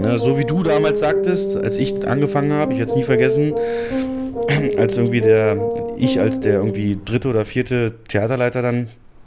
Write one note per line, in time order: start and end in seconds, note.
0.00 0.18 C4
0.18 0.60 A#3
0.63 1.05 G#3
1.06 2.63 G3
2.63 2.84 C4
2.88 3.06 A#3
3.06 3.48 A3
3.50 3.89 A#3
3.89 4.32 C4
4.35 4.55 A#3
4.55 4.74 G#3
4.74 5.16 G3
5.19 5.57 A3
5.57 5.99 A#3
6.02 6.42 C4
6.42 6.84 G3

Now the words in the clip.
Ne? So wie du damals sagtest, als ich angefangen habe, ich werde es nie vergessen, als irgendwie der, ich als der irgendwie dritte oder vierte Theaterleiter dann